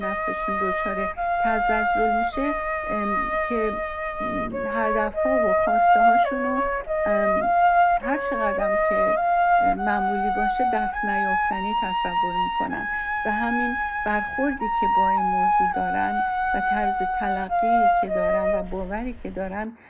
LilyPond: \new Staff \with { instrumentName = "flute" } { \time 4/4 \tempo 4 = 103 dis''2 f''2 | dis''2.~ dis''8. cis''16~ | cis''8. dis''4 f''4 cis''4 dis''16~ | dis''8. f''4 cis''4 dis''4 f''16~ |
f''8. fis''2 gis''4 ais''16~ | ais''4.~ ais''16 gis''2~ gis''16~ | gis''4 ais''4 gis''4 fis''4~ | fis''2 f''4 dis''4 | }